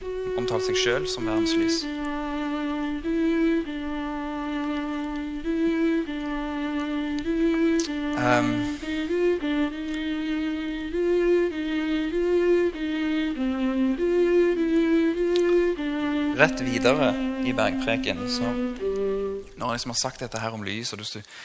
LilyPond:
\new Staff \with { instrumentName = "viola" } { \time 4/4 \tempo 4 = 99 fis'2 e'4 d'4~ | d'4 e'4 d'2~ | d'4 e'4 d'2 | e'4 d'4. dis'8 f'8 d'8 |
dis'2 f'4 dis'4 | f'4 dis'4 c'4 f'4 | e'4 f'4 d'4 c'4~ | c'2 b4 g4 | }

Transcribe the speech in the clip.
omtaler seg sjøl som verdenslys. Um, rett videre i bergpreken så Når jeg liksom har sagt dette her om lys og du,